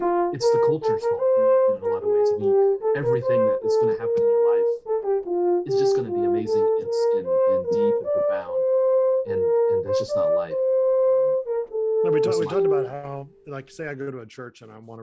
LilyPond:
\new Staff \with { instrumentName = "horn" } { \time 4/4 \tempo 4 = 149 f'4 ais'4 a'8 ais'8 c''4~ | c''8 ais'8 gis'4 g'4 a'8 ais'8 | c''4 a'4 ais'2 | a'8 g'8 f'4 g'4 f'4 |
a'4 ais'4 c''4 ais'4 | d''4 c''2 ais'4~ | ais'8 c''8 d''4 c''2~ | c''8 ais'8 a'2 g'4 | }